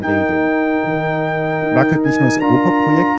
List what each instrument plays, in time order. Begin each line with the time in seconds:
0.00 tuba D#4, trombone D#4, horn A#4, trumpet G5
0.83 tuba D#3
1.62 tuba D#4
2.03 trumpet G#5
2.39 tuba D4, trombone F4, trumpet A#5